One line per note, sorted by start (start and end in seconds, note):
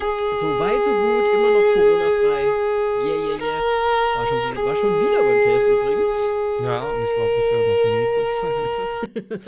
0.00 3.39 G#4
3.40 4.53 A#4
4.55 6.79 G#4
6.79 9.06 A#4